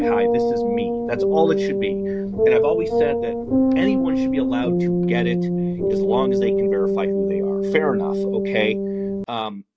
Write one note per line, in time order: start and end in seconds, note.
0.00 1.15 A#3
1.15 2.30 G3
2.36 2.89 A3
2.89 3.47 A#3
3.50 4.63 C4
4.63 5.78 F3
5.81 9.24 G3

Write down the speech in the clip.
hi, this is me. That's all it should be. And I've always said that anyone should be allowed to get it as long as they can verify who they are. Fair enough. Okay. Um,